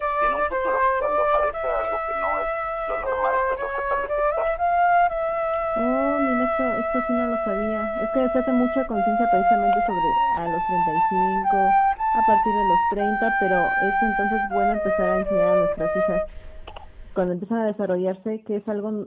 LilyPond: \new Staff \with { instrumentName = "flute" } { \time 4/4 \tempo 4 = 118 d''4 c''4 d''4 e''4~ | e''2 c''4 cis''4 | d''8 e''8 f''4 e''2~ | e''1~ |
e''4. f''2 ais''8~ | ais''8 a''2 g''4 a''8~ | a''8 ais''4 g''2~ g''8~ | g''8 f''8 dis''4 d''4 dis''4 | }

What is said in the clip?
Y en un futuro, cuando aparece algo que no es lo normal, pues lo sepan detectar. Mira, esto, esto sí no lo sabía. Es que se hace mucha conciencia precisamente sobre a los 35, a partir de los 30, pero es entonces bueno empezar a enseñar a nuestras hijas cuando empiezan a desarrollarse que es algo